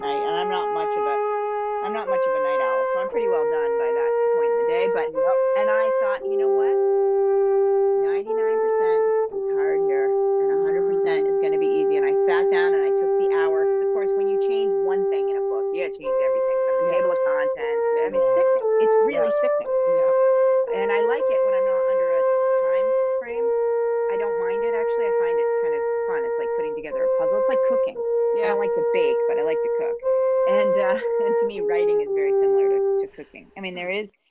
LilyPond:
\new Staff \with { instrumentName = "horn" } { \time 4/4 \tempo 4 = 58 gis'2 c''4 ais'4~ | ais'4 c''4 g'2 | a'4 g'2.~ | g'2.~ g'8 c''8~ |
c''4 ais'8 c''8 a'8 d''8 c''4 | ais'8 c''2 ais'4.~ | ais'2 c''4 ais'4~ | ais'4 c''4 ais'8 gis'8 g'4 | }